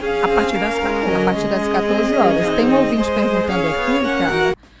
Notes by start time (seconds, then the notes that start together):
0.00 C#4 G#4 F5
0.28 C4
0.53 A#3 A#4
0.81 G#3
1.06 F#3 D#5
1.33 G#3 G#4
1.86 C4
2.13 A#3 C#4
2.41 C4 D#4
2.95 G#3 G#4 C5
3.47 C#4 C#5 F5
3.75 B3
4.01 A#3 C#4 F#5
4.27 D#4 F#4 A#4
4.41 A#3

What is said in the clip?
A partir das 14. A partir das 14 horas. Exatamente. Tem um ouvinte perguntando aqui, Carla,